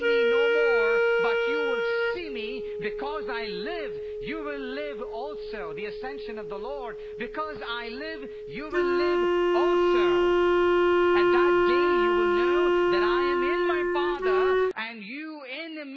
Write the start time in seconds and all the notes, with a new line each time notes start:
0.00 A#4
2.17 G#4
8.71 F4
14.19 F#4